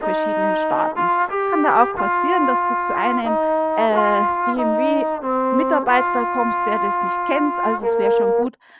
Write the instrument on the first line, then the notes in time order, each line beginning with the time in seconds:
trombone
0.01 D#4
0.96 F4
1.29 G4
1.96 F4
3.24 D#4
3.94 F4
4.57 D#4
5.21 C4
5.87 F4
7.81 A#3